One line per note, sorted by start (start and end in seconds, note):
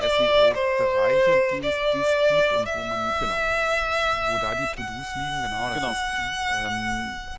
0.00 0.53 D5
0.55 1.60 C5
1.62 2.66 D5
2.66 4.76 E5
4.76 7.37 F#5